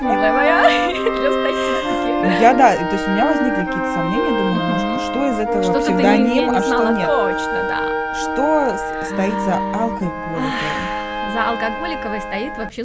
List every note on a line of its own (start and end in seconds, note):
0.00 0.91 B3
0.00 0.93 D4
0.00 0.89 D5
0.00 0.45 G5
0.45 0.91 F5
0.89 1.80 C4
0.89 1.84 G4
0.89 2.26 C5
0.89 1.82 D#5
1.80 2.71 D4
1.80 2.74 F4
1.80 2.72 F5
2.27 3.64 A#4
2.72 3.17 D#4
2.72 5.46 D#4
2.72 4.54 G5
3.18 3.64 D4
3.66 4.11 C4
3.66 5.45 C5
4.13 4.52 A#3
4.52 5.43 G#3
4.52 6.36 F5
5.45 6.36 A#3
5.45 6.37 D4
5.45 9.99 A#4
6.36 8.20 D#3
6.36 12.69 D#4
6.36 9.09 G5
8.20 9.09 D#4
9.09 9.98 G3
9.09 9.99 A#5
9.98 12.69 G#3
9.98 12.69 C5
9.98 12.69 G#5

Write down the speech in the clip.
милая моя, для статистики. Я, да, то есть у меня возникли какие-то сомнения, думаю, Мгм. может, что из этого Что-то ты не, псевдоним, не а что нет. точно, да. Что стоит за алкоголикой? За алкоголиковой стоит вообще